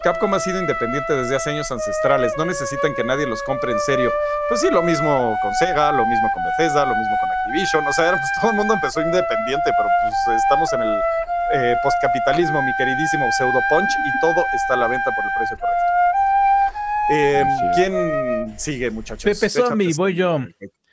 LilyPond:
\new Staff \with { instrumentName = "flute" } { \time 4/4 \tempo 4 = 104 e''2. dis''4 | cis''2 d''2 | e''4 fis''4 g''4 fis''4~ | fis''4 g''2~ g''8 e''8~ |
e''8 f''4 g''4 e''4 f''8~ | f''4. g''2~ g''8~ | g''2. f''4 | g''4 gis''4 g''8 f''8 dis''4 | }